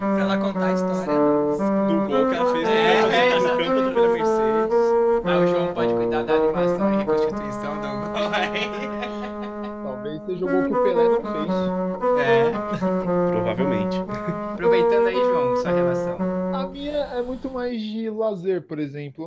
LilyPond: \new Staff \with { instrumentName = "bassoon" } { \time 4/4 \tempo 4 = 115 g4 fis4 d4 g4 | c'8 b8 a4 b4 c'8 ais8 | a4 ais4 f4 ais,4 | dis8 f8 g8 dis8 gis2~ |
gis1 | cis'8 b8 ais8 gis8 fis4 b8 ais8 | gis8 fis8 f4 fis4 gis4 | ais4 b4 f4 fis4 | }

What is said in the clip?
Pra ela contar a história do, Do gol que ela fez no, É, campo, do, no campo do Vila Mercedes. Ah, o João pode cuidar da animação e reconstituição do gol aí. Talvez você jogou o que o Pelé não fez. É. Provavelmente. Aproveitando aí, João, sua relação. A minha é muito mais de lazer, por exemplo.